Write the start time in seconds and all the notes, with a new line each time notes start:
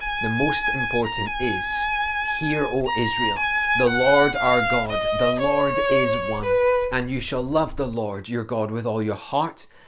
0.00 G#5
1.03 A#5
1.26 G#5
2.85 A#5
3.36 G#5
3.86 F#5
4.34 F5
4.89 D#5
5.38 C#5
6.42 B4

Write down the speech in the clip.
The most important is, Hear, O Israel, the Lord our God, the Lord is one. And you shall love the Lord your God with all your heart,